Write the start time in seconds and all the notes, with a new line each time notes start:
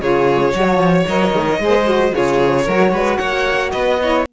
0.00 C#3 F4 G#4 C#5
0.53 F#3 F#4 C#5
0.77 F3
1.07 F#3 A#4 D#5
1.33 D#3
1.59 G#3 G#4 C5
1.85 F#4
2.11 F4 G#4 C#5
2.17 C#3
2.64 F#3 F#4 A#4
2.91 G#3 B4
3.17 A#3 C#5 F#5
3.71 B3 B4 D#5
4.01 E4 C#5